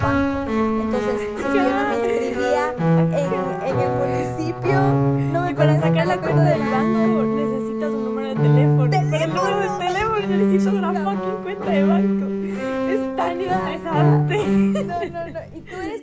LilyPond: \new Staff \with { instrumentName = "double bass" } { \time 4/4 \tempo 4 = 129 cis'4 a4 gis4 cis'4 | ais4 b4 e4 fis4 | b,2 cis2 | d8 e8 fis8 d8 a2~ |
a2 d2 | fis2 g2 | fis4 g2 c'4~ | c'4 fis4 d4 g4 | }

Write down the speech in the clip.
banco. Entonces, si es que yo no me inscribía en, en el municipio, no me y para sacar la cuenta del banco, necesitas un número de teléfono. Y Para el número de ¡Teléfono! teléfono necesitas una fucking cuenta de banco. Es tan Ajá, estresante. ajá. No, no, no. Y tú eres